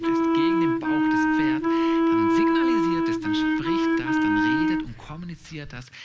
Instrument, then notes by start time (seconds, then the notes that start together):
clarinet
0.00 E4
0.80 D#4
1.60 E4
3.20 D#4
3.62 E4
4.03 D#4